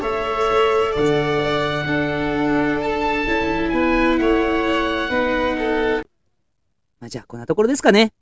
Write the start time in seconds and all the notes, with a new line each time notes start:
0.00 A3 A4 C#5 E5
0.91 D3 D5 F#5
1.85 D4 A4
2.81 A5
3.26 C#4 E4
3.69 B3 B4 G#5
4.17 A3 C#5 F#5
5.09 B3 D#4 B4
5.58 A4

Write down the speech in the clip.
そっかそっかそっか。ねまあ、じゃあこんなところですかね。